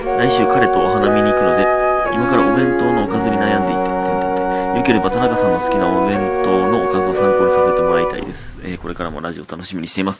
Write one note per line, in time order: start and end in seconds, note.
0.00 1.02 A#3
0.00 2.04 F#4
0.00 1.04 C#5
0.00 1.04 F#5
1.04 2.07 B3
1.04 2.05 D#5
1.04 3.06 G#5
2.04 3.08 C#4
2.04 3.06 F4
2.04 2.54 C#5
2.54 3.05 G#4
3.06 5.10 F#3
3.06 5.09 C#4
3.06 5.09 A#4
3.06 7.12 F#5
5.09 6.12 B3
5.09 5.61 D#4
5.09 6.11 B4
5.63 6.13 E4
6.12 7.15 A#3
6.12 8.17 F#4
6.12 7.14 C#5
7.12 8.19 B3
7.12 8.17 B4
7.12 8.14 D5